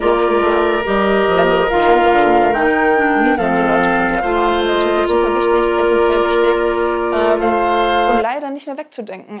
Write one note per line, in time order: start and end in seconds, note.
0.00 0.40 A#3
0.00 0.83 F4
0.00 3.37 A#4
0.00 0.84 D5
0.40 0.83 A3
0.84 1.27 G3
0.84 1.68 G4
0.84 1.69 D#5
1.27 1.69 F3
1.69 2.11 D#3
1.69 2.54 F4
1.69 2.53 F5
2.11 2.54 D3
2.53 3.38 D#3
2.53 2.96 D#4
2.53 3.37 G5
2.96 3.38 D4
3.37 4.22 F3
3.37 4.22 C4
3.37 4.21 A4
3.37 4.64 F5
4.21 5.06 A3
4.21 8.22 F4
4.21 5.06 C5
4.65 5.07 D#5
5.06 7.37 A#3
5.06 7.40 A#4
5.06 7.39 D5
7.37 8.22 A3
7.37 8.22 C5
7.37 8.22 F5